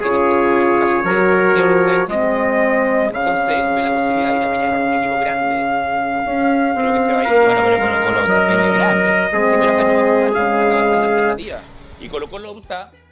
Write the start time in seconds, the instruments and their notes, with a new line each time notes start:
0.00 bassoon C#3, horn F4, trumpet G#4 C#5
1.03 bassoon F#3, horn F#4, trumpet A#4
1.55 bassoon F3
2.07 bassoon G#3, horn C4, trumpet G#4 D#5
3.11 bassoon C#3, horn C#4, trumpet F5
6.25 bassoon C#4
6.74 bassoon C4
7.23 bassoon A#3, trumpet A#4
7.78 bassoon G#3
8.26 bassoon F#3, trumpet D#5
9.31 bassoon G#3, horn C4, trumpet G#4
10.34 bassoon C#3, horn G#3, trumpet F5